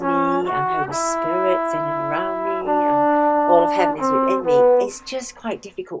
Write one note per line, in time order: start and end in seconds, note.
0.00 0.44 C#4
0.45 0.89 F#4
0.90 2.65 E4
2.65 3.97 D4
3.99 4.43 C4
4.43 4.87 B3